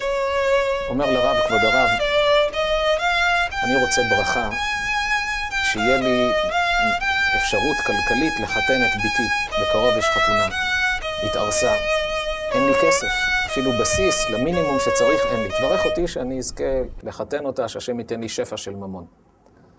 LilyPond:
\new Staff \with { instrumentName = "violin" } { \time 4/4 \tempo 4 = 120 cis''2 dis''4 f''4 | d''4 dis''4 f''4 g''4~ | g''4 gis''2 g''8 f''8 | dis''4 f''4 g''4 gis''4~ |
gis''4 g''4 gis''4 dis''4 | e''4 fis''4 dis''2~ | dis''4 cis''4 fis''4 dis''4~ | dis''4 cis''2 dis''4 | }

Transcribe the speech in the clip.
אומר לרב, כבוד הרב, אני רוצה ברכה, שיהיה לי אפשרות כלכלית לחתן את בתי. בקרוב יש חתונה, התארסה, אין לי כסף, אפילו בסיס למינימום שצריך אין לי. תברך אותי שאני אזכה לחתן אותה, שהשם ייתן לי שפע של ממון.